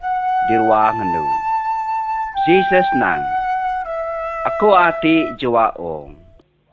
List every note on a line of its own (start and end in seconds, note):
0.00 0.77 F#5
0.80 2.33 A5
2.33 3.09 G5
3.09 3.84 F#5
3.84 5.38 E5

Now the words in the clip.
di ruang. Yesus nang. Aku ati jua ong.